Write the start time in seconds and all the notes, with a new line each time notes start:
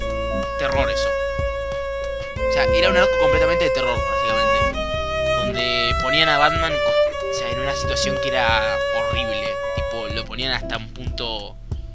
0.00 C#5
2.36 C5
3.93 C#5
4.74 D#5
5.53 E5
6.69 D5
7.12 C#5